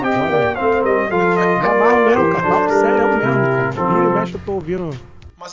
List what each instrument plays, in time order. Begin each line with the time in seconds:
0.00 tuba C4, trombone G4, horn D#5, trumpet G5
0.28 tuba A#3, horn D5
0.55 tuba A3, trombone C4, horn C5, trumpet F5
0.80 tuba G3, horn A#4, trumpet D#5
1.09 tuba F3, trombone F4, horn A4, trumpet F5
1.36 trumpet D#5
1.61 tuba A#3, horn A#4, trumpet D5
2.14 tuba E3, trombone G4, trumpet C5
2.43 tuba F#3, trombone D4, horn A4
2.69 tuba G3, trumpet A#4
3.22 tuba C3, trombone E4, horn G4
3.75 tuba F3, trombone C4, horn F4, trumpet A4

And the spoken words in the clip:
adoro. Me amarro mesmo, cara. Papo sério, é o mesmo, cara. Vira e mexe, eu tô ouvindo. Mas